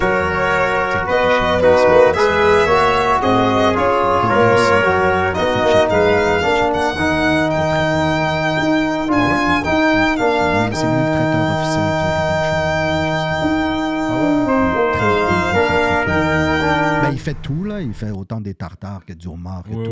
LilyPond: <<
  \new Staff \with { instrumentName = "violin" } { \time 4/4 \tempo 4 = 112 cis''2 dis''4 b'4 | e''2 dis''4 cis''4~ | cis''2 dis''4 f''4~ | f''8 fis''4. g''2~ |
g''4 gis''4 g''4 f''4 | g''1~ | g''1 | f''2 g''2 | }
  \new Staff \with { instrumentName = "trumpet" } { \time 4/4 ais'2 b'4 fis'4 | b'4 cis''4 gis'2 | ais'2 fis'4 b'4 | ais'1~ |
ais'1~ | ais'1~ | ais'2. c''4~ | c''4 ais'2. | }
  \new Staff \with { instrumentName = "trombone" } { \time 4/4 fis'2. dis'4 | gis'4 fis'2 f'4~ | f'4 fis'4 dis'2 | d'4 dis'2.~ |
dis'4 f'4 dis'4 d'4 | dis'1~ | dis'1~ | dis'4 d'4 dis'4 d'4 | }
  \new Staff \with { instrumentName = "tuba" } { \time 4/4 fis2 b4. ais8 | gis4 ais4 c'4 cis'4 | ais4 fis4 b8 ais8 gis4 | ais4 dis2. |
dis'4 d'4 dis'4 ais4 | dis1~ | dis4 dis'4. d'8 c'8 ais8 | gis8 f8 ais4 dis2 | }
>>